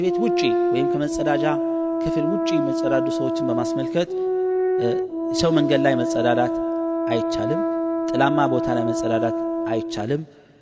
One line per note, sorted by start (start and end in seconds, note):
0.00 1.02 F4
1.02 4.07 E4
4.07 5.08 F#4
5.08 10.16 E4